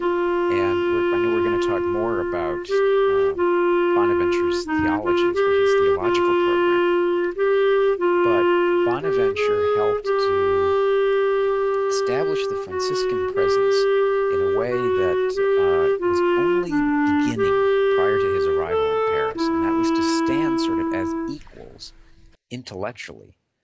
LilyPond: \new Staff \with { instrumentName = "clarinet" } { \time 4/4 \tempo 4 = 90 f'1 | g'4 f'2 dis'8 f'8 | g'4 f'2 g'4 | f'4. g'8 gis'4 g'4~ |
g'2. fis'4 | g'2 fis'4 g'4 | f'4 d'4 g'2 | a'4 e'2. | }